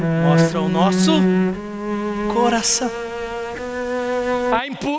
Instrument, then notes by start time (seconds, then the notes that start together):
cello
0.00 E3
0.52 F#3
1.53 G#3
2.55 A#3
3.57 B3